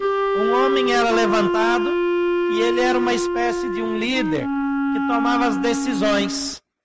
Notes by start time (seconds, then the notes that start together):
0.00 G4
1.08 F4
4.10 D#4
4.36 C#4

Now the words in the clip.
um homem era levantado e ele era uma espécie de um líder que tomava as decisões,